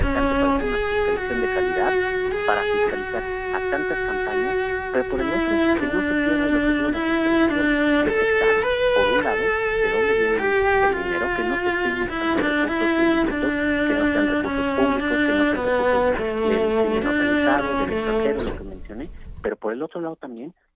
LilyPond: \new Staff \with { instrumentName = "cello" } { \time 4/4 \tempo 4 = 104 cis'4 gis'4 fis'2 | gis'4 fis'2.~ | fis'4 e'4 d'2 | e'4 d'4 a'4 b'4 |
a'2 g'4 f'4~ | f'4 e'8 d'8 e'4 d'4~ | d'4 cis'4 d'4 b4 | a4. d'4 cis'8 a4 | }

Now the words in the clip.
alcance para hacer una fiscalización de calidad, para fiscalizar a tantas campañas, pero por el otro, que no se pierda el objetivo de la fiscalización, detectar, por un lado, de dónde vienen el dinero, que no se estén usando recursos ilícitos, que no sean recursos públicos, que no sean recursos del crimen organizado, del extranjero, lo que mencioné, pero por el otro lado también